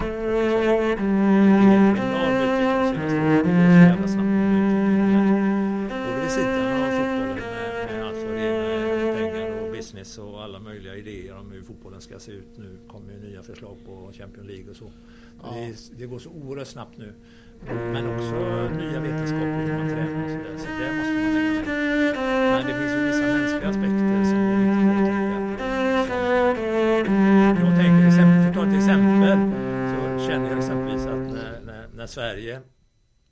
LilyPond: \new Staff \with { instrumentName = "cello" } { \time 4/4 \tempo 4 = 61 a4 g4 c'4 dis8 f8 | g2 c'4. ais8 | a2 ais2~ | ais1~ |
ais2 ais,4 dis4~ | dis4 dis'4 d'8 c'8 d'4 | g2 c'8 b8 a8 g8 | f4 g4 c2 | }